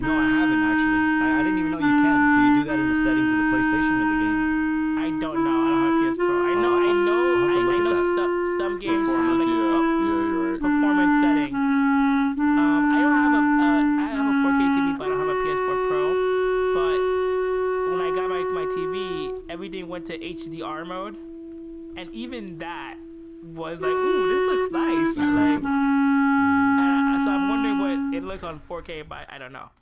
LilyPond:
\new Staff \with { instrumentName = "clarinet" } { \time 4/4 \tempo 4 = 68 dis'2 d'4 dis'4~ | dis'2 e'4 f'4~ | f'2 e'2 | d'4 cis'4 d'2 |
cis'4 fis'2.~ | fis'2 e'2~ | e'2. fis'4 | e'8 d'8 cis'2. | }